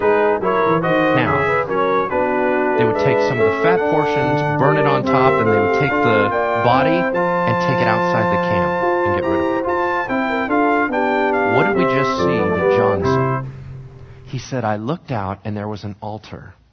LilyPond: <<
  \new Staff \with { instrumentName = "trumpet" } { \time 4/4 \tempo 4 = 143 b'4 cis''4 dis''4 e''4 | cis''4 b'2 e''4~ | e''4 fis''2 d''4 | e''4 f''2 g''4~ |
g''4 a''2.~ | a''2 ais''4 a''4 | g''4 f''4 g''4 f''4 | e''4 d''2 c''4 | }
  \new Staff \with { instrumentName = "horn" } { \time 4/4 gis'4 ais'4 c''4 cis''8 b'8 | ais'4 fis'2 b'4 | a'2. ais'4 | g'4 f'8 g'8 a'4 d''4 |
c''1~ | c''1~ | c''8 ais'8 a'4 g'2~ | g'4 a'4 g'2 | }
  \new Staff \with { instrumentName = "trombone" } { \time 4/4 dis'4 e'4 fis'4 gis'4 | cis'4 d'2. | cis'4 d'2. | c'2 f'2 |
e'4 f'2.~ | f'2 g'4 f'4 | e'4 f'4 d'2 | c'4. b16 a16 b4 e'4 | }
  \new Staff \with { instrumentName = "tuba" } { \time 4/4 gis4 fis8 e8 dis4 cis4 | fis4 b4. a8 gis4 | a4 d'4 d4 g4 | c'8 ais8 a4 d'8 c'8 ais4 |
c'4 f2.~ | f4 f'4 e'4 f'4 | c'4 d'4 b2 | c'4 f4 g4 c4 | }
>>